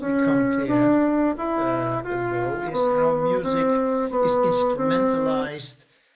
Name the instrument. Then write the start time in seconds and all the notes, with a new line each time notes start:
bassoon
0.00 C#4
0.67 D4
1.37 E4
2.04 F4
2.71 B3
3.43 C4
4.10 B3
4.76 C4